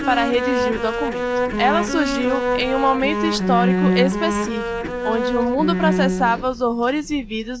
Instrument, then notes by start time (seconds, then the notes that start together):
cello
0.00 C#4
0.34 B3
0.75 A#3
1.12 B3
1.51 G#3
1.87 C#4
2.23 B3
2.61 A#3
3.02 G#3
3.39 F#3
4.11 G#3
4.47 A#3
4.86 B3
5.58 F#3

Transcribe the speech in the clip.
para redigir o documento. Ela surgiu em um momento histórico específico, onde o mundo processava os horrores vividos